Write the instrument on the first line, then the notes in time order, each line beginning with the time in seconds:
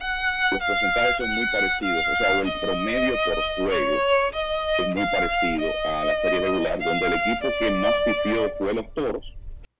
violin
0.00 F#5
0.60 F5
1.19 F#5
1.81 F5
2.44 D#5
3.70 C#5
4.32 D#5
4.96 F5
5.58 D#5
6.79 F5
7.41 D5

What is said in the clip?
los porcentajes son muy parecidos, o sea, o el promedio por juego es muy parecido a la serie regular, donde el equipo que más pifió fue los Toros,